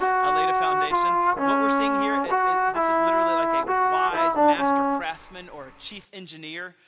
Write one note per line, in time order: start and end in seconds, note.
0.00 0.91 F#4
0.91 1.36 F4
1.37 2.28 C#4
2.30 2.75 F#4
2.75 3.66 E4
3.67 4.12 F#4
4.13 4.35 E4
4.35 4.57 D4
4.57 5.03 C#4